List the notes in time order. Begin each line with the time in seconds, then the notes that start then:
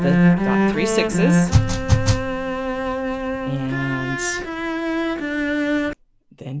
0.00 F3
0.37 G3
0.74 A3
1.13 F3
1.48 C4
3.69 F4
4.44 E4
5.19 D4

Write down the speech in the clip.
the dot three sixes. And then